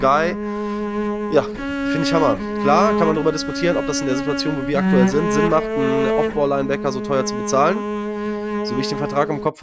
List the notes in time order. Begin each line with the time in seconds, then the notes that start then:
0.00 G#3
1.58 C#4
2.38 G#3
3.15 C#4
4.73 F#3
5.12 G#3
5.51 A3
6.32 G#3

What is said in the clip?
Guy. Ja, finde ich Hammer. Klar, kann man darüber diskutieren, ob das in der Situation, wo wir aktuell sind, Sinn macht, einen Off-Ball-Linebacker so teuer zu bezahlen. So wie ich den Vertrag im Kopf